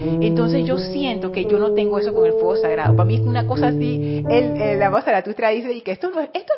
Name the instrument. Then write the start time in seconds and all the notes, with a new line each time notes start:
tuba
0.00 E3
0.70 F#3
1.42 G#3
2.12 A3
2.83 A2
3.53 D3
4.24 D4
4.60 C#4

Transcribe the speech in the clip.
Entonces yo siento que yo no tengo eso con el fuego sagrado. Para mí es una cosa así, el, la voz Zaratustra dice que esto no, esto